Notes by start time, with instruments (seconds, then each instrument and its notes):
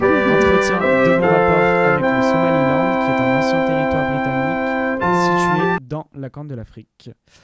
0.00 tuba G3, trombone G4, horn B4, trumpet D5
0.80 tuba C4, horn C5, trumpet E5
1.21 tuba F3, trombone A4, trumpet F5
1.98 tuba C4, trombone E4, trumpet G5
4.99 tuba F3, trombone F4, trumpet A5
5.58 trombone G4